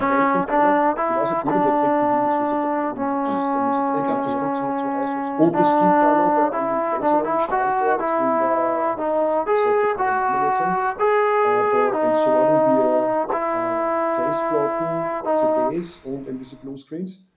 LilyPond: \new Staff \with { instrumentName = "trombone" } { \time 4/4 \tempo 4 = 122 cis'4 d'4 e'4 d'4~ | d'2 cis'2~ | cis'2.~ cis'16 d'8.~ | d'4~ d'16 e'4 d'8 e'8 fis'8.~ |
fis'16 e'2 dis'4 gis'8.~ | gis'16 fis'2 gis'4.~ gis'16~ | gis'16 dis'2~ dis'8. e'4~ | e'2. dis'4 | }